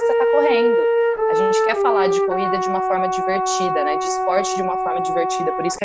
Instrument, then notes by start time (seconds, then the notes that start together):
trombone
0.00 A#4
1.16 A4
1.73 G4
2.30 F#4